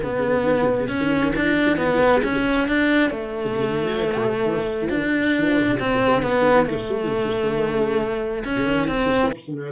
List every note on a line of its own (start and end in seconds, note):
0.03 0.87 B3
0.87 1.32 C#4
1.35 1.77 D4
1.77 2.21 B3
2.23 2.67 C#4
2.67 3.10 D4
3.10 4.88 A3
4.89 5.78 D4
5.79 6.22 C4
6.22 6.65 B3
6.65 8.43 A3
8.44 8.87 C#4
8.87 9.32 C4